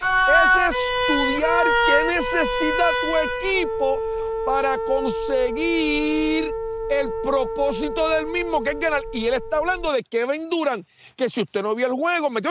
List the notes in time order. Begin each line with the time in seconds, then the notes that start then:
0.01 F#4
0.70 B4
1.41 A#4
2.15 B4
3.53 A4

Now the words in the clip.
es estudiar qué necesita tu equipo para conseguir el propósito del mismo, que es ganar. Y él está hablando de Kevin Durant, que si usted no vio el juego, metió